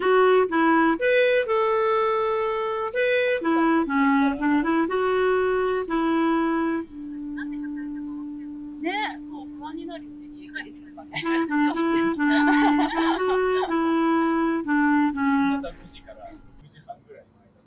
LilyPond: \new Staff \with { instrumentName = "clarinet" } { \time 4/4 \tempo 4 = 123 fis'4 e'4 b'4 a'4~ | a'2 b'4 e'4 | cis'4 d'8 e'8 fis'2 | e'2 d'2~ |
d'1~ | d'2. e'8 d'8 | e'4 d'4. e'8 fis'4 | e'2 d'4 cis'4 | }